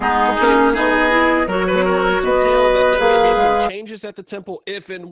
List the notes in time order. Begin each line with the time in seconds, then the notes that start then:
0.00 G#3 B3 D#4 G#4
0.39 A#3 C#4
0.73 B3 D#4 G#4 D#5
1.09 E4
1.46 F#3 F#4 A#4 C#5
1.67 B4
1.84 A#4
2.23 B3 B4 D#5
2.97 A#3 G#4 F5
3.35 G#3